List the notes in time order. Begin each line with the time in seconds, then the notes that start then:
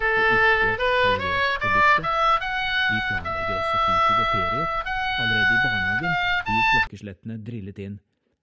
0.00 A4
0.78 B4
1.18 C#5
1.60 D5
2.02 E5
2.40 F#5
3.24 E5
4.85 F#5
6.02 F5
6.45 A5